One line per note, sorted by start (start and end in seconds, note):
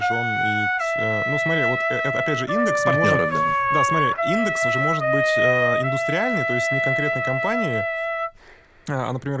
0.00 0.79 F#5
0.79 2.46 E5
2.48 3.30 D5
3.30 4.14 C#5
4.17 5.00 E5
5.00 5.83 D#5
5.83 8.33 E5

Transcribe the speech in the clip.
жен и... э, ну, смотри, вот э, это, опять же, индекс... Партнеров, да. Да, смотри, индекс же может быть э, индустриальный, то есть не конкретной компании, а, например,